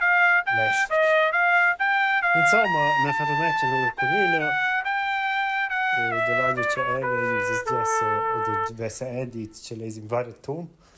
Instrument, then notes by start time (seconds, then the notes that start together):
trumpet
0.00 F5
0.45 G5
0.89 D#5
1.32 F5
1.78 G5
2.22 F5
2.64 A#5
3.06 A5
3.97 G5
4.40 F#5
4.84 G5
5.69 F#5
6.11 E5
6.56 D5
6.76 C#5
7.02 B4
7.65 A4